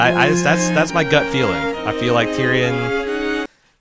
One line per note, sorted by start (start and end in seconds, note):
0.00 0.87 F3
0.00 0.45 F4
0.00 0.87 C5
0.00 0.88 G#5
0.46 0.88 D#4
0.87 1.75 A#3
0.87 1.75 C#4
0.87 2.18 A#4
0.87 1.32 G5
1.32 1.73 F5
1.73 2.62 C4
1.73 2.61 D#4
1.73 2.60 D#5
2.18 3.46 G#4
2.61 3.04 C#4
2.61 3.46 C#4
2.61 3.05 F5
3.06 3.46 D#4
3.06 3.46 F#5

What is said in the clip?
I, I just, that's, that's my gut feeling. I feel like Tyrion,